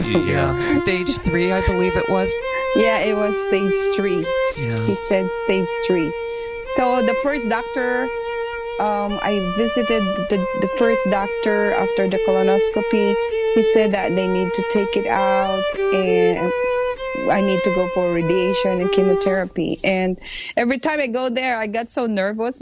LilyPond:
\new Staff \with { instrumentName = "violin" } { \time 4/4 \tempo 4 = 99 f'2 ais'2 | c''4 g'2 c''8 ais'8~ | ais'2. c''4 | ais'2. d''4~ |
d''4 c''4. ais'4. | a'4 ais'4 a'4 ais'4~ | ais'4 c''8 d''8 g'8 a'8 b'4 | c''2 b'4 g'4 | }